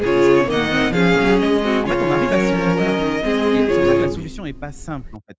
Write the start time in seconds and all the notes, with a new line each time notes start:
0.00 C#3 F4 G#4 C#5
0.46 D#3 A#3 D#5
0.52 F#5
0.70 C4
0.91 F3 C#4 G#4 F5
1.19 F#3
1.39 G#3 D#5
1.62 C4 F#4
1.83 C#3 C#4 F4 C#5
2.29 F#3 A#4
2.55 F3
2.77 F#3 D#5
2.98 D#3
3.23 G#3 C4 G#4
3.68 C#3 F4 C#5